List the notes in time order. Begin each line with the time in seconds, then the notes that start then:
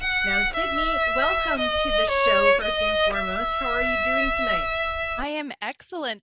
0.00 F#5
0.53 E5
1.57 D#5
2.08 C#5
2.60 D#5
3.13 E5